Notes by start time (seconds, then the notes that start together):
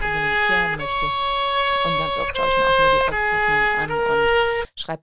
0.00 G#4
0.78 C#5
2.34 C5
3.11 G#4
3.88 A#4